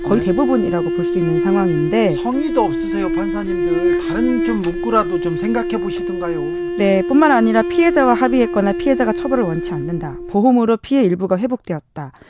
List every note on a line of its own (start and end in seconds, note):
0.00 2.31 F4
2.33 3.46 E4
3.46 4.03 F4
4.03 4.60 E4
4.60 10.35 F4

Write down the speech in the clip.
거의 네. 대부분이라고 볼 수 있는 상황인데 성의도 없으세요, 판사님들. 다른 좀 문구라도 좀 생각해 보시든가요. 네, 뿐만 아니라 피해자와 합의했거나 피해자가 처벌을 원치 않는다. 보험으로 피해 일부가 회복되었다.